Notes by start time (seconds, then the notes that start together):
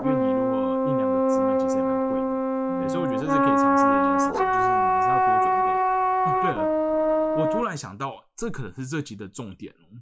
0.00 C4
3.24 C#4
4.37 F#4
6.55 D#4